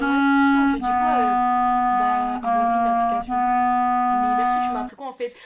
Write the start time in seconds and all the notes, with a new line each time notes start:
0.00 C#4
0.79 B3
2.42 A#3
3.27 B3